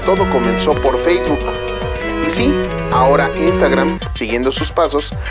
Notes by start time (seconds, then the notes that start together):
0.00 F#3 F#4 A#4 E5
0.69 B3 B4 D#5
1.34 A#3
2.00 G#3 E4 E5
2.33 F#3 F#4 D#5
2.66 E3 G#4 C#5
3.32 F#3 F#4 A#4
3.63 E4